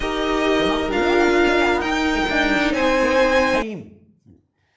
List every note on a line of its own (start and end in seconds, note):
0.00 0.89 D#4
0.00 0.91 G4
0.00 2.73 A#4
0.00 0.91 D#5
0.89 1.80 D4
0.89 1.82 F4
0.89 1.80 F5
1.80 2.25 D#4
1.80 3.62 D#4
1.80 2.71 G5
2.29 2.73 D4
2.73 3.62 C4
2.73 3.62 C5
2.73 3.62 G#5